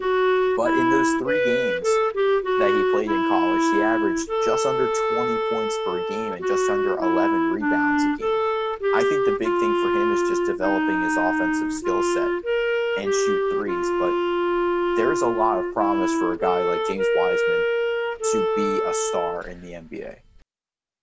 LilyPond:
\new Staff \with { instrumentName = "clarinet" } { \time 4/4 \tempo 4 = 99 fis'4 e'4 b'4 a'8 g'8 | fis'4 e'2 a'4~ | a'2~ a'8 fis'4 e'8~ | e'8 d'4 a'4 g'4 f'8~ |
f'4. dis'2 f'8~ | f'8 ais'4 g'4 f'4.~ | f'2 e'4 a'4 | ais'2 a'2 | }